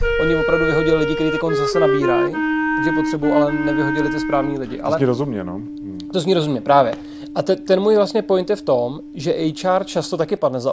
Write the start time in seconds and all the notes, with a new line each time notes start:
0.01 A#4
1.46 G#4
1.72 G4
2.00 F4
2.30 D#4
3.19 D4
3.45 D#4
4.60 D4